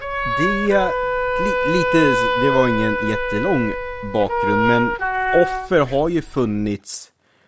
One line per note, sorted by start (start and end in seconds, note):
0.00 0.69 C#5
0.69 4.26 B4
4.28 4.99 A#4
4.99 5.70 F#4